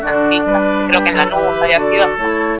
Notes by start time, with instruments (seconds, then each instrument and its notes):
0.00 bassoon D3, clarinet D4, oboe F#4, flute D5
0.45 bassoon G3, oboe B4
0.89 oboe G4, flute B4
1.11 bassoon F#3, oboe A4
1.29 bassoon E3, clarinet G4, oboe B4, flute E5
1.73 bassoon D3, clarinet F#4, oboe A4, flute D5
2.16 bassoon A3, clarinet E4, flute C#5